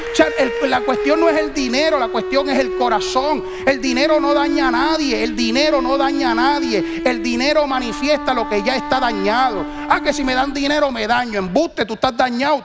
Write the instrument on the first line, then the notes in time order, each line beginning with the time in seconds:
viola
0.00 A#4
0.73 G#4
1.55 F#4
3.85 E4
4.99 D#4
5.37 E4
7.66 D4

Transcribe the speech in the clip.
O sea, la cuestión no es el dinero, la cuestión es el corazón. El dinero no daña a nadie. El dinero no daña a nadie. El dinero manifiesta lo que ya está dañado. Ah, que si me dan dinero me daño. Embuste, tú estás dañado.